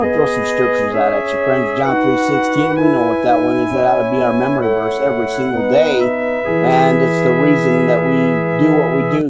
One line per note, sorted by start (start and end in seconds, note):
0.00 0.93 B3
0.00 1.85 G#4
0.00 0.90 B4
0.00 0.92 D#5
0.90 1.86 C#4
0.90 1.82 C#5
0.90 1.85 E5
1.82 2.78 D#4
1.82 2.78 F#4
1.82 3.67 B4
1.82 2.76 F#5
2.76 3.22 E4
2.76 5.54 E4
2.76 4.61 G#5
3.22 3.68 D#4
3.70 4.16 C#4
3.70 5.52 C#5
4.16 4.61 B3
4.61 5.53 A3
4.61 6.00 F#5
5.52 6.45 B3
5.52 6.44 D#4
5.52 9.21 B4
6.00 9.21 E5
6.44 9.21 E3
6.44 9.21 G#4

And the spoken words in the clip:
to throw some scriptures out at you, friends. John 3.16, we know what that one is. That ought to be our memory verse every single day. And it's the reason that we do what we do